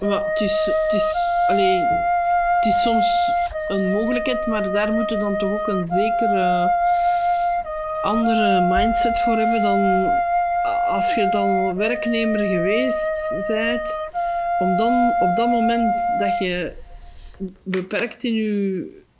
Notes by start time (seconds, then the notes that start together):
0.00 D#5
1.13 F5
3.51 D#5
5.89 F5
7.64 D#5
8.22 F5
11.75 D#5
14.12 F5